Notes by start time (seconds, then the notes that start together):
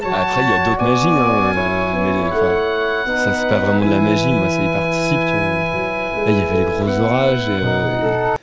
0.00 F#3 F#4 C#5 A5
0.77 B3 D5 G#5
1.55 C#4 E4 C#5
1.93 B3
2.31 A3 F#5
3.05 B3 D#4 B4
3.80 E3 E4 G#5
5.72 F#3
6.15 G#3
6.49 A3
6.86 B3 F#5
7.61 B2 D#4
8.01 A4